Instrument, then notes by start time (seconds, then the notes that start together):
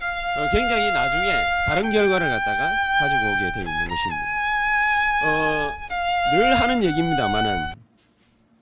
violin
0.00 F5
1.82 G5
3.65 G#5
3.89 A#5
4.10 G#5
5.89 F5
6.83 F#5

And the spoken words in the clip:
어, 굉장히 나중에 다른 결과를 갖다가 가지고 오게 돼 있는 것입니다. 어, 늘 하는 얘기입니다만은